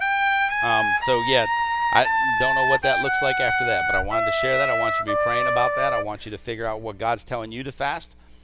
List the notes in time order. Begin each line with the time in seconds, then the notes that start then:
0.00 G5
0.49 G#5
1.01 A#5
2.04 A5
2.82 G5
3.04 F#5
4.10 E5
5.07 D5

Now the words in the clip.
Um, so, yeah, I don't know what that looks like after that, but I wanted to share that. I want you to be praying about that. I want you to figure out what God's telling you to fast.